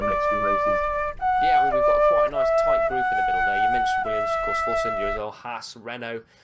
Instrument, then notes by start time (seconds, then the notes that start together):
flute
0.00 D5
1.19 F#5
1.71 D5
2.33 E5
2.89 F#5
4.04 E5